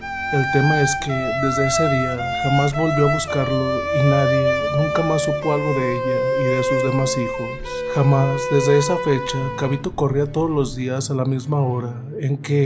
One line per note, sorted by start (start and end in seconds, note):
0.00 1.08 G5
1.08 2.17 E5
2.17 2.72 F5
2.73 3.27 E5
3.27 5.41 D5
5.41 7.59 C5
7.64 9.82 B4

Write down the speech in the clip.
El tema es que desde ese día jamás volvió a buscarlo y nadie nunca más supo algo de ella y de sus demás hijos. Jamás desde esa fecha Cabito corría todos los días a la misma hora en que